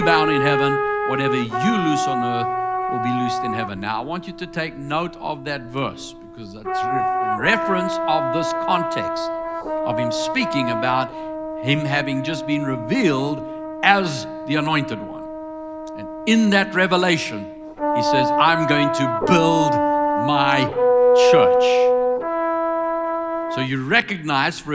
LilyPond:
\new Staff \with { instrumentName = "trombone" } { \time 4/4 \tempo 4 = 81 gis'2 fis'2~ | fis'4 e'2.~ | e'4 fis'4 e'2~ | e'4 dis'4 e'4 dis'4~ |
dis'1~ | dis'1 | d'4 e'4 d'2 | b2 e'2 | }